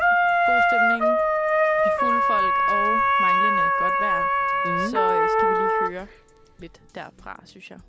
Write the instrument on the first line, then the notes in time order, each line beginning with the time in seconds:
trumpet
0.00 F5
0.99 D#5
1.98 C#5
4.94 A4